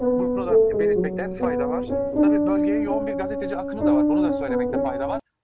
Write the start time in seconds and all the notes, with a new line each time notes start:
0.00 B3
0.48 A3
0.72 G#3
0.95 F#3
1.39 B3
1.89 C#4
2.15 D4
2.85 C#4
3.80 D4
4.26 C#4
4.48 B3
4.73 C#4